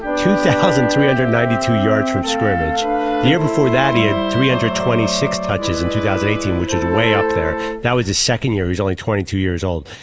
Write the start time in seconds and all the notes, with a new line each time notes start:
0.00 B3 D4 G4 D5
1.11 C4 E5
2.22 A3 A4 F5
2.80 D4 B4
3.34 E4 C5 E5
3.91 G3
4.43 F#3 A3 D5
5.55 G#3 E4 B4
6.66 A3 A4 C5